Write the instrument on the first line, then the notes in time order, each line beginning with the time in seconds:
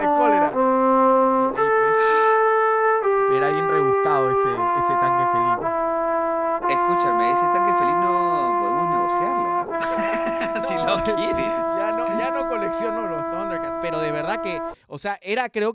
trombone
0.00 D4
0.52 C4
1.56 A4
3.02 G4
4.56 F4
5.61 E4
6.61 F4
9.69 E4